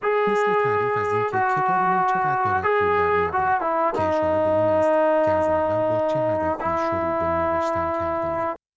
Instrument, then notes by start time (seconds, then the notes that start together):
trombone
0.02 G#4
1.32 F#4
2.63 G#4
3.32 F#4
3.61 E4
3.94 D#4
6.60 E4